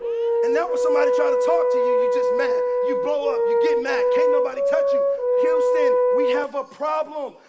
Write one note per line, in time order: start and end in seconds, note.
0.00 0.65 A#4
0.65 3.21 B4
3.21 3.85 A#4
3.85 4.49 B4
4.53 5.17 C#5
5.17 6.44 B4